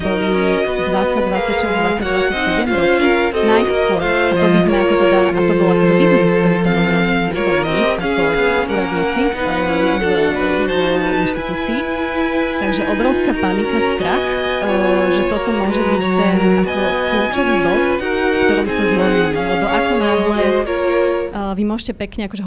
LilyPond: <<
  \new Staff \with { instrumentName = "violin" } { \time 4/4 \tempo 4 = 90 dis''2 f''4 fis''4 | f''4 dis''4 f''8 dis''8 cis''4 | c''2 f''4 cis''8 dis''8 | f''4 fis''2. |
a''4 gis''2. | ais''4 gis''2 ais''4~ | ais''4 gis''2 fis''4 | gis''8 fis''8 f''4 dis''4 cis''4 | }
  \new Staff \with { instrumentName = "violin" } { \time 4/4 ais'4 b'2 cis''8 dis''8 | c''8 ais'8 a'8 ais'8 c''4 ais'4 | a'2. ais'4 | gis'4 ais'4 b'4 a'8 b'8 |
c''8 b'2.~ b'8 | ais'4 dis''4 cis''4. b'8 | cis''8 ais'8 dis''4 cis''8 b'8 ais'4 | gis'4. cis''4 c''8 ais'4 | }
  \new Staff \with { instrumentName = "viola" } { \time 4/4 fis'2 gis'4 fis'8 dis'8 | f'4 fis'4 f'2~ | f'2 c'4 f'8 fis'16 g'16 | cis'2 dis'8 e'8 fis'4~ |
fis'4 e'2~ e'8 f'8 | fis'2 f'4 fis'4~ | fis'2 f'4 fis'4 | dis'4 cis'8 gis'4 fis'8 f'4 | }
  \new Staff \with { instrumentName = "cello" } { \time 4/4 dis'8 cis'8 b4 ais8 gis8 ais8 c'8 | cis'4 c'8 ais8 a8 f8 ais4 | f2. ais8 c'8 | cis'8 b8 ais4 b8 cis'8 d'4 |
dis'4 e'2 dis'4~ | dis'8 cis'8 b2 ais8 gis8 | fis4 b4 cis'4 dis'4 | c'4 cis'4 gis4 ais4 | }
>>